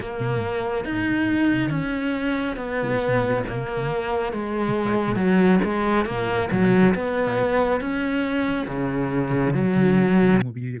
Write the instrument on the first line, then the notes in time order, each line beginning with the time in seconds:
cello
0.00 A#3
0.85 D#4
1.70 C#4
2.56 B3
3.47 A#3
4.32 G#3
5.15 F#3
5.64 G#3
6.05 A#3
6.51 F#3
6.94 B3
7.80 C#4
8.67 C#3
9.54 F#3